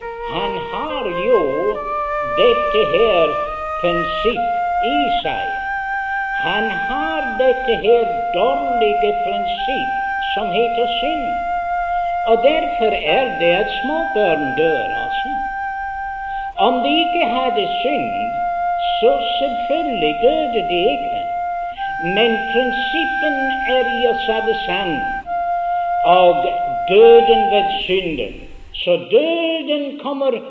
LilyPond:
\new Staff \with { instrumentName = "flute" } { \time 4/4 \tempo 4 = 69 ais'4 c''4 d''2 | dis''4 f''4 g''2~ | g''4 f''2 g''4 | f''2. g''4~ |
g''2. f''4~ | f''1~ | f''4 g''2.~ | g''4 f''2 g''4 | }